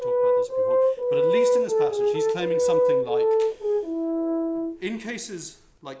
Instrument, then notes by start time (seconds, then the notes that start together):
horn
0.00 B4
0.48 C5
0.97 B4
1.68 A4
1.90 G#4
2.14 A4
2.39 B4
3.06 A4
3.60 G#4
3.82 E4